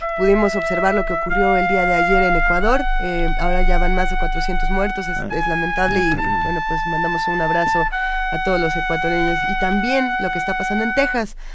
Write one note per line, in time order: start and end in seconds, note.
0.00 1.29 E5
1.29 2.61 F5
2.61 5.26 F#5
5.29 6.17 G#5
6.17 7.91 A5
7.91 11.22 F#5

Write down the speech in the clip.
pudimos observar lo que ocurrió el día de ayer en Ecuador, eh, ahora ya van más de 400 muertos, es, ah, lamentable y bueno, pues mandamos un abrazo a todos los ecuatorianos. Y también lo que está pasando en Texas,